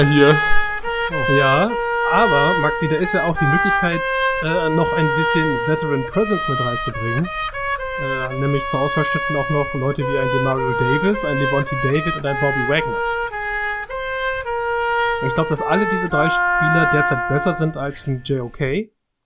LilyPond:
\new Staff \with { instrumentName = "oboe" } { \time 4/4 \tempo 4 = 108 gis'4. ais'8 c''4 ais'4~ | ais'4. gis'8 g'4 c''4 | ais'2. dis''4~ | dis''8 cis''8 dis''8 cis''8 c''4 cis''4~ |
cis''2 b'4 ais'4 | c''4 cis''8 dis''8 gis'4 ais'4 | gis'4 c''4 ais'2 | a'4 f'2. | }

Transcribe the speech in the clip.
hier. Oh. Ja, aber Maxi, da ist ja auch die Möglichkeit, äh, noch ein bisschen Veteran Presence mit reinzubringen. Äh, nämlich zur Auswahl stünden auch noch Leute wie ein Demario Davis, ein Levante David und ein Bobby Wagner. Ich glaube, dass alle diese drei Spieler derzeit besser sind als ein JOK.